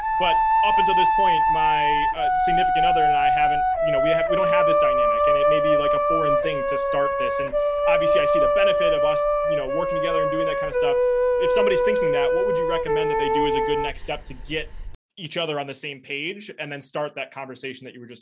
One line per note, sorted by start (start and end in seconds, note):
0.00 2.14 A5
2.15 3.75 F#5
3.75 4.28 E5
4.28 6.42 D5
6.42 7.49 C#5
7.51 9.65 D5
9.65 10.71 C#5
10.71 12.85 B4
12.85 13.92 A4